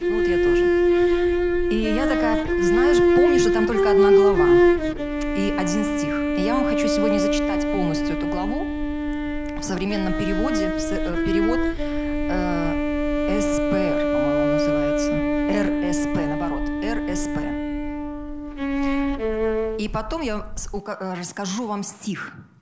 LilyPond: \new Staff \with { instrumentName = "viola" } { \time 4/4 \tempo 4 = 97 f'2. dis'4 | f'2 g'4 f'8. dis'16 | d'1~ | d'1 |
dis'2 e'4 d'4~ | d'1~ | d'1~ | d'2 cis'4 a4 | }